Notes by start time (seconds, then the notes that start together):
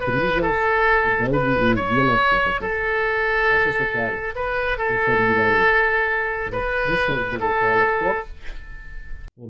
0.00 B4
0.41 A4
1.32 B4
1.75 C#5
2.60 A4
4.35 B4
4.77 A4
6.52 B4
7.40 A4